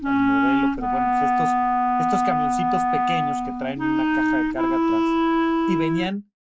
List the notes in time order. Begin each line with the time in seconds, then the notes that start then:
0.00 C#4
0.78 B3
3.77 D#4
4.55 E4